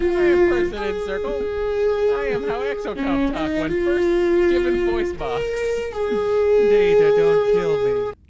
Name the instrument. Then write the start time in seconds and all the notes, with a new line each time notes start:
viola
0.00 F4
0.76 G#4
2.96 C#4
3.34 D#4
3.68 F4
5.19 A#4
5.92 G#4